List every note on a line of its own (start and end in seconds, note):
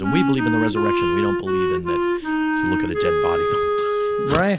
0.00 0.35 C#4
0.35 0.72 D#4
0.72 1.43 F4
1.43 1.80 F#4
1.83 2.20 F4
2.21 2.91 D#4
2.91 4.37 G#4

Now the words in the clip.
and we believe in the resurrection. We don't believe in that to look at a dead body the whole time Right.